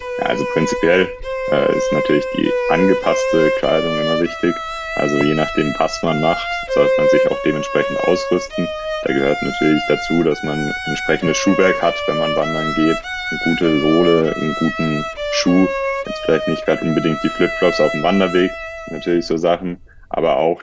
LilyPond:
\new Staff \with { instrumentName = "violin" } { \time 4/4 \tempo 4 = 99 b'2 c''2 | b'4 c''4 d''4 e''4~ | e''2 f''4 c''4 | cis''2 dis''4 f''4~ |
f''4 fis''4. cis''4 d''8~ | d''8 e''4 fis''4 d''4 e''8~ | e''4 d''8 cis''4 dis''4 e''8~ | e''1 | }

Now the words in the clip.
Ja, also prinzipiell äh, ist natürlich die angepasste Kleidung immer wichtig. Also je nachdem, was man macht, sollte man sich auch dementsprechend ausrüsten. Da gehört natürlich dazu, dass man entsprechendes Schuhwerk hat, wenn man wandern geht, eine gute Sohle, einen guten Schuh. Jetzt vielleicht nicht gerade unbedingt die Flipflops auf dem Wanderweg, natürlich so Sachen, aber auch